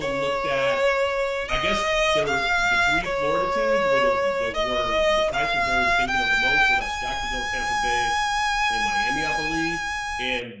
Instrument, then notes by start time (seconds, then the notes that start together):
violin
0.00 C#5
1.48 D#5
2.26 F5
3.04 C#5
4.54 D#5
5.33 F5
6.07 G5
6.80 G#5